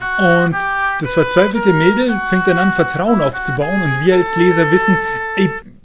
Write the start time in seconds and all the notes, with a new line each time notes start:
0.00 F#4
0.51 G4
1.04 B4
1.54 A#4
2.07 F#4
3.06 E4
3.33 F#4
3.60 G#4
4.10 A4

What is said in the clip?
Und das verzweifelte Mädel fängt dann an, Vertrauen aufzubauen. Und wir als Leser wissen, ey,